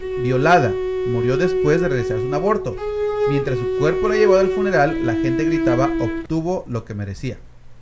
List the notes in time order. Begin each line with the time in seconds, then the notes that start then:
0.00 F#4
2.77 G#4
3.46 F#4
4.86 E4